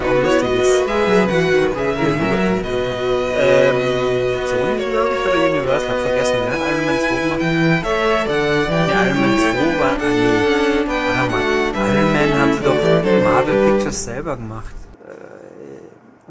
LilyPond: <<
  \new Staff \with { instrumentName = "violin" } { \time 4/4 \tempo 4 = 138 b'8 cis''8 dis''4 e''4 fis''4 | e''2 dis''2~ | dis''2. cis''4~ | cis''4 dis''2 gis''4~ |
gis''4 g''4 e''4 fis''4 | g''2. fis''4~ | fis''4 g''4 fis''4 e''4~ | e''4 d''4 c''4 b'4 | }
  \new Staff \with { instrumentName = "violin" } { \time 4/4 fis'4 b'2.~ | b'8 ais'16 gis'16 ais'4 b'2~ | b'2. cis''4~ | cis''4 b'2.~ |
b'2 cis''4 d''4~ | d''4 cis''4 b'4 a'4~ | a'4 b'4 fis'4 b'4 | a'8 e'8 fis'8 g'8 a'8 fis'8 g'4 | }
  \new Staff \with { instrumentName = "viola" } { \time 4/4 dis'8 e'8 fis'4 gis'4 fis'4 | gis'8 e'8 cis'8 fis'2~ fis'8~ | fis'1~ | fis'2. e'4~ |
e'2 a'2 | g'4 e'4 d'2~ | d'1 | cis'4 a4 d'2 | }
  \new Staff \with { instrumentName = "cello" } { \time 4/4 b4. ais8 gis8 fis8 e8 dis8 | cis4 fis4 b,2~ | b,2 b4 ais4~ | ais4 b2 e'4~ |
e'4 e4 a4 d4 | e8 fis8 g8 a8 b8 cis'8 d'4 | cis'4 b4 a4 g4 | a4 d8 e8 fis8 d8 g4 | }
>>